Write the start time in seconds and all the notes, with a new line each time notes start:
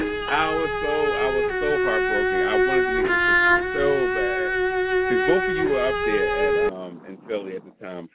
0.00 G#4
1.50 F#4
3.08 F4
3.59 F#4
5.67 G#4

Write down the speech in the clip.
I was so I was so heartbroken. I wanted to meet your sister so bad because both of you were up there at um in Philly at the time a